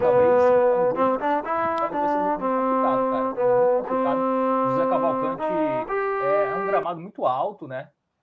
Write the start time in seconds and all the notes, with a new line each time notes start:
0.00 B3
0.95 C4
1.19 D4
1.44 E4
1.92 D4
2.39 C4
3.35 B3
3.87 C4
5.38 D#4
5.88 G4